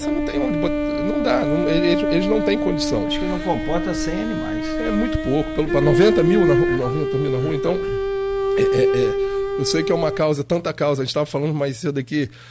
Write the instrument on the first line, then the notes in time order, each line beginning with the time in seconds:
viola
0.00 D4
3.39 D#4
5.68 F4
6.81 G4